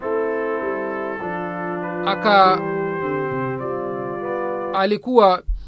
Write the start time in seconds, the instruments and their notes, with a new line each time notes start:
0.00 tuba A3, trombone C4, horn E4, trumpet A4
0.60 tuba G3
1.20 tuba F3, trombone D4, horn F4
1.82 trumpet B4
2.39 tuba E3, trombone G3, horn G4, trumpet C5
2.99 tuba D3, trombone C4
3.31 tuba C3
3.59 tuba G3, horn F4, trumpet D5
4.19 trombone B3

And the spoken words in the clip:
aka alikuwa